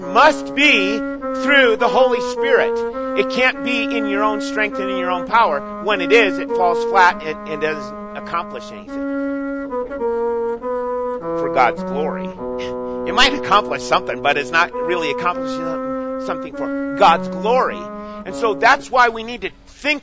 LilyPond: \new Staff \with { instrumentName = "bassoon" } { \time 4/4 \tempo 4 = 102 cis4 cis'4 c'4 b4 | ais4 c'4 cis'2 | c'4 gis4 cis'4 ais4 | gis2. cis'4~ |
cis'8 b16 cis'16 ais4 b4 e4 | fis4 b,2.~ | b,4 b4 c'2 | cis'4 fis4 gis4 cis4 | }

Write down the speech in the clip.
must be through the Holy Spirit. It can't be in your own strength and in your own power. When it is, it falls flat and, and doesn't accomplish anything for God's glory. It might accomplish something, but it's not really accomplishing something for God's glory. And so that's why we need to think